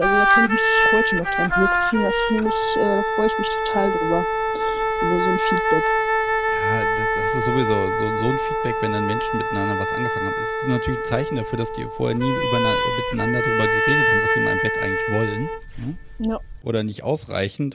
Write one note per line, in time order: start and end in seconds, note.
0.00 0.48 G4
0.48 1.21 A4
1.24 1.48 G4
1.49 1.93 F4
1.93 2.41 A#4
2.44 12.19 A4
12.19 13.17 B4
13.17 15.61 A4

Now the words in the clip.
Also da kann ich mich heute noch dran hochziehen. Das finde ich, äh, da freue ich mich total drüber, über so ein Feedback. Ja, das, das ist sowieso so, so ein Feedback, wenn dann Menschen miteinander was angefangen haben. ist natürlich ein Zeichen dafür, dass die vorher nie miteinander darüber geredet haben, was sie mal im Bett eigentlich wollen. Ne? Ja. Oder nicht ausreichend.